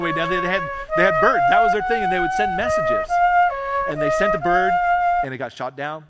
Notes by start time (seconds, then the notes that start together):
0.00 C#5
0.88 D#5
1.32 F5
1.76 F#5
2.61 D#5
3.08 F5
3.49 C#5
3.95 D#5
4.40 F5